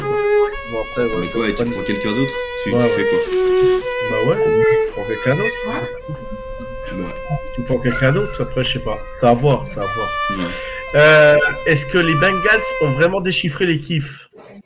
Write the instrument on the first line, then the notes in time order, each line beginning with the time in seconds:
viola
0.00 G#4
0.52 C#5
1.66 B4
2.75 A#4
3.26 F#4
3.81 B4
4.34 A4
4.92 B4
6.00 C5
9.82 D5
10.36 C5
12.00 D5
12.52 C5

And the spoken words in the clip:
quoi. Bon, après, ouais, Mais quoi, tu prends quelqu'un d'autre? Tu, Ouais, tu ouais. fais quoi? Bah ouais, tu prends quelqu'un d'autre. Ouais. Tu prends quelqu'un d'autre, après, je sais pas. C'est à voir, c'est à voir. Ouais. Euh, Est-ce que les Bengals ont vraiment déchiffré les kiffs?